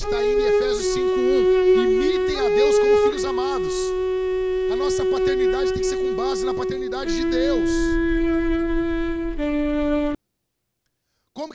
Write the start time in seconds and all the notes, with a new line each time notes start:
0.02 G#4
0.79 F#4
2.34 G#4
3.12 F#4
7.04 E4
9.37 D4